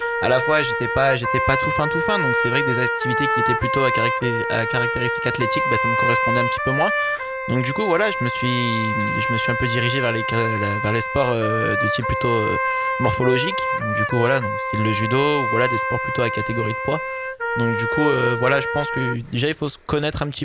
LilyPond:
\new Staff \with { instrumentName = "trumpet" } { \time 4/4 \tempo 4 = 100 ais'2 c''4 ais'4~ | ais'4 a'4 c''4 ais'4~ | ais'4 c''2 d''4 | c''1~ |
c''2. d''4 | c''2 b'8 c''8 d''8 b'8 | c''1~ | c''4 ais'2. | }